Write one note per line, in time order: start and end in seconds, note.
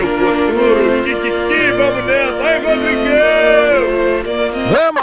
0.00 0.53 A#3
0.00 0.54 D4
0.00 4.77 F4
0.00 0.52 A#4
0.53 1.04 A3
0.53 1.06 C4
0.53 1.09 C5
1.04 1.57 A#3
1.04 2.65 A#3
1.04 2.63 D5
1.58 2.11 A#2
2.12 2.62 A#3
2.62 3.15 A3
2.62 3.20 C4
2.62 3.16 D#5
3.18 3.72 A#3
3.18 3.71 A#3
3.18 3.70 D5
3.70 4.24 F3
3.70 4.25 A3
3.70 4.23 C5
4.24 4.51 A#3
4.24 4.77 A#3
4.24 4.51 D5
4.52 4.77 C4
4.52 4.77 D#5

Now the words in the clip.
o futuro. Kikiki, vamos nessa. Aí, Rodriguão! Vamos,